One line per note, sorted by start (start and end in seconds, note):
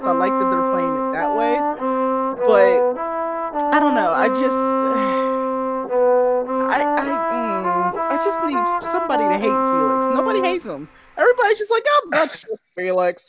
0.00 1.18 C4
1.18 1.76 D4
1.78 2.36 C4
2.36 2.95 B3
2.95 3.52 E4
3.52 4.11 D4
4.11 5.88 C4
5.88 6.45 B3
6.45 6.75 C4
6.75 7.04 D4
7.05 7.63 E4
7.63 7.93 F4
7.95 8.52 E4
8.52 8.82 F4
8.82 9.10 E4
9.10 9.40 D4
9.40 10.57 C4